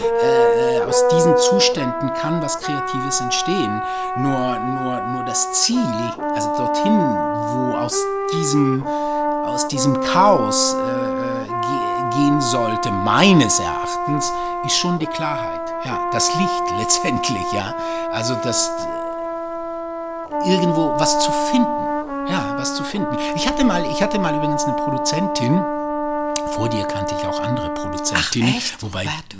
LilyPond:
\new Staff \with { instrumentName = "trombone" } { \time 4/4 \tempo 4 = 68 ais4 b4 e'4 fis'4~ | fis'2~ fis'8 e'8 d'4~ | d'4 g'4 d'4 c'4~ | c'4 f'2.~ |
f'4 e'4 f'2 | e'2. d'4~ | d'4 cis'4 d'2~ | d'1 | }